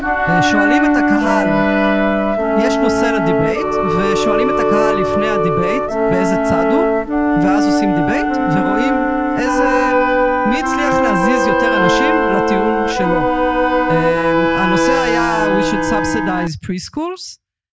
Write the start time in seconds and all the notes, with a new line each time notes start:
0.00 D4 F#4 F#5
1.20 G3 B4 E5
2.36 A3 C#4 A4
3.54 D3 F#4 D5
5.87 A3 C#4 E5
7.05 D4 F#5
8.28 C4
9.42 B3 B4 G5
10.60 C4 E4 C5
11.19 B3
11.75 A3 F#5
12.94 B3 D#4 B4
14.12 E3 E4 G#5
15.32 D#4